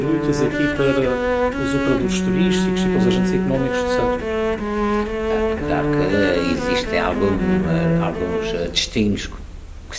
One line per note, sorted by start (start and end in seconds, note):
0.00 0.51 D3
0.51 0.76 D4
0.76 1.01 C#4
1.04 1.52 B3
1.52 2.01 C#4
2.01 3.54 F#3
3.56 4.19 B3
4.20 4.58 A3
4.59 5.06 G#3
5.06 5.57 A3
5.59 6.10 D3
6.10 6.34 D4
6.34 6.58 C#4
6.58 6.83 B3
6.85 7.10 A3
7.13 7.38 G#3
7.38 7.64 F#3
7.64 8.13 E3
8.13 8.64 A3